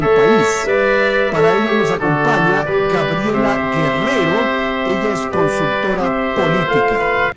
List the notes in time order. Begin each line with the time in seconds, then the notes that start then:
0.00 A3 A4 C#5 E5
0.65 G3 B4 D5
1.33 A3 A4 C#5
1.66 G4
1.99 D3 F#4 A4 D5
2.65 G3 G4 B4
3.32 C4 C5 E5
5.31 G3 B4 D5
5.99 C4 C5 E5
6.34 B3
6.66 A3 F4 F5
6.98 B4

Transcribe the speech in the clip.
el país. Para ello nos acompaña Gabriela Guerrero, ella es consultora política.